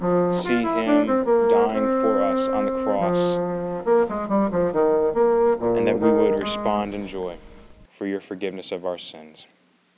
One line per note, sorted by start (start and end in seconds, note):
0.00 0.43 F3
0.43 0.63 F4
0.63 0.84 E4
0.86 1.06 D4
1.06 1.24 C4
1.24 1.67 A#3
1.73 2.98 C4
2.98 3.84 F3
3.84 4.06 A#3
4.08 4.28 G#3
4.28 4.49 G3
4.51 4.72 F3
4.72 5.14 D#3
5.14 5.56 A#3
5.59 5.99 A#2
5.99 6.40 D#3
6.40 6.82 G#3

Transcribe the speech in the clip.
see him dying for us on the cross, and that we would respond in joy for your forgiveness of our sins.